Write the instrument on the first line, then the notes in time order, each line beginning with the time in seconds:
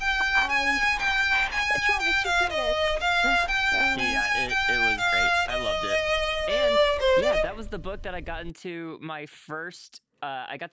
violin
0.00 G5
0.49 G#5
0.99 G5
1.51 G#5
1.99 G5
2.24 F5
2.49 D#5
3.00 F5
3.47 G5
3.98 G#5
4.49 G5
4.97 F5
5.49 D#5
6.49 D5
7.00 C5
7.22 D5
7.32 D#5